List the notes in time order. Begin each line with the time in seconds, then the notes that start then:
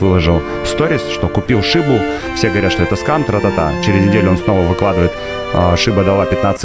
0.00 D3 A3 F4 D5
1.46 D4 A4 F5
2.19 C4 E4 C5 G5
2.56 A#3
2.91 A3 F4 A5
3.29 G3 A#4
3.65 F3 C5
4.39 A#3 A#4 D5
5.13 B3 G4 D5
5.84 C4 C5 D#5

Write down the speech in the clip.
выложил сторис, что купил шибу, все говорят, что это скам, тра-та-та. Через неделю он снова выкладывает, а, шиба дала 15